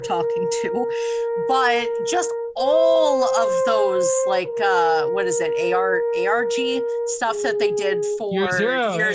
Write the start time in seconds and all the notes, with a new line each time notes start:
0.00 A#4
2.56 C5
4.44 A#4
7.27 G#4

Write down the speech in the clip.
talking to, but just all of those like uh what is it AR ARG stuff that they did for Year Zero, Year hey.